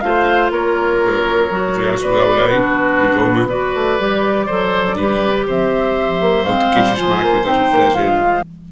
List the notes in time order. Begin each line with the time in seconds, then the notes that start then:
0.00 A3 F4 C5 F5
0.50 A#3 A#4 C#5
1.50 F#3 F#4
2.01 B3 B4 D5
2.47 D4 F#4 B4
3.49 F#4 B4 D5
3.74 A3
3.98 G3 G4
4.46 F#3 A4 C5
4.97 G3 G4 B4
5.47 C4 C5 E5
6.20 A#3
6.45 G#3 C4 F5
6.74 G3
6.95 F3 F4 G#5
7.21 A#3
7.42 C4 D#4 G5
7.71 A#3
7.93 F4 F5
8.00 G#3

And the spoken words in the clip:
Je hebt die eh, Italiaanse brouwerij in Rome. Die die houten kistjes maakt met daar zo'n fles in.